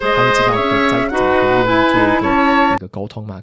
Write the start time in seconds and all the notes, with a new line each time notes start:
0.00 G#3 G#4 C5 D#5
0.51 C#5 E5
0.58 C#4
1.09 D#4 F#4 B4 F#5
1.64 E4 G#5
1.94 D#4
2.21 C#4 C#5 A5